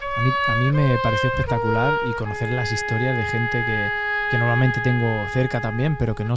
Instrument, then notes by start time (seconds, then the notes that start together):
oboe
0.00 C#5
0.72 C5
1.46 A#4
2.24 G#4